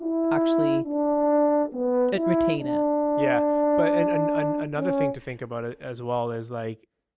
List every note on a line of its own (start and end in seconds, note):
0.00 0.84 E4
0.84 1.71 D4
1.72 2.14 B3
2.14 2.57 E4
2.57 4.73 D4
4.74 5.17 C#4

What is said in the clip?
actually uh, retain it Yeah, but and, and, and another thing to think about it as well is like